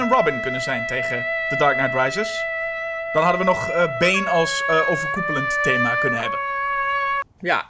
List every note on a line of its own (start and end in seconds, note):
0.00 4.13 E5
4.13 5.15 C#5
5.15 6.19 D5
6.23 7.22 C#5